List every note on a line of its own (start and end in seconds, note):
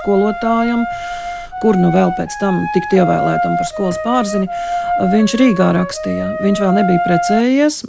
0.00 1.48 F5
1.49 2.23 F#5
2.25 2.95 G#5
2.95 3.69 F5
3.70 4.44 D#5
4.45 5.18 F5
5.18 5.92 C#5
5.92 6.66 D#5
6.66 7.40 F5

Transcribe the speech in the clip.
skolotājam kur nu vēl pēc tam tikt ievēlētam par skolas pārzini, viņš Rīgā rakstīja. Viņš vēl nebija precējies.